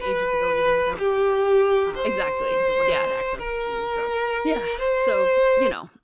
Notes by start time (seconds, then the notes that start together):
0.00 B4
0.98 G4
1.94 C5
3.38 A#4
4.78 C5